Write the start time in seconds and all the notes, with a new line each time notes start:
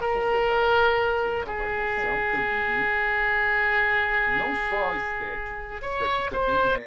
0.00 A#4
1.46 G#4
5.81 C#5
6.32 C5